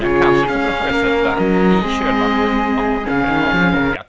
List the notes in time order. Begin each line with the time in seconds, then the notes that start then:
0.00 C#3 F4 G#4 C#5
0.47 C#4 F5
0.90 A#3 A#4
1.38 F#3 D#5
1.81 G#3 C4 G#4
3.04 C#3 C#4 F5
3.28 D#3
3.52 F3
3.73 C#3 A#4